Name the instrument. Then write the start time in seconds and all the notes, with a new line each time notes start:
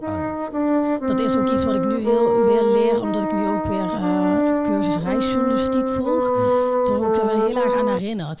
bassoon
0.00 D#4
0.51 D4
1.00 C4
2.04 A#3
3.00 D#4
4.00 D4
5.04 C4
6.03 B3
6.99 A3
7.52 B3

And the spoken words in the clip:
Ah ja dat is ook iets wat ik nu heel weer leer, omdat ik nu ook weer uh, een cursus reisjournalistiek volg. Mm. Toen word ik er weer heel erg aan herinnerd.